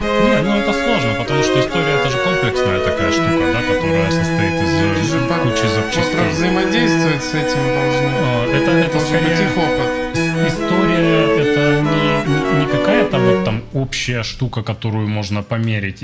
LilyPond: <<
  \new Staff \with { instrumentName = "violin" } { \time 4/4 \tempo 4 = 142 dis''4 f''2 dis''4 | f''4 fis''4 dis''4 e''4 | fis''4 gis''2.~ | gis''4 fis''2 gis''4~ |
gis''4 fis''2. | gis''4 fis''2. | gis''8 fis''8 e''4 cis''4 fis''4 | e''4 fis''8 e''8 d''4 cis''4 | }
  \new Staff \with { instrumentName = "violin" } { \time 4/4 c''4 cis''2 ais'8 c''8 | cis''2 b'2~ | b'1 | cis''2 b'2~ |
b'1~ | b'1~ | b'2 a'2 | b'4 fis'4. gis'8 ais'4 | }
  \new Staff \with { instrumentName = "viola" } { \time 4/4 gis'2. fis'4 | gis'4 fis'2 e'4~ | e'8 dis'8 e'2.~ | e'2 dis'4 e'4~ |
e'4 dis'2. | e'4 dis'2. | e'8 dis'8 e'2 d'4~ | d'4 cis'4 d'4 fis'4 | }
  \new Staff \with { instrumentName = "cello" } { \time 4/4 gis4 cis'2 dis'4 | cis'8 b8 ais4 b8 a8 gis8 e8 | b4 e2 e'8 dis'8 | cis'8 b8 a4 b8 a8 gis8 fis8 |
e4 b2. | gis8 e8 b2. | e4 gis4 a4 d'4 | gis4 ais4 b4 fis4 | }
>>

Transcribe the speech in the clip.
Не, ну это сложно, потому что история это же комплексная такая штука, да, которая состоит из Люди же кучи запчастей. взаимодействовать с этим должны. А, это, это, это должен скорее... быть их опыт история это не, не, не какая-то вот там общая штука, которую можно померить.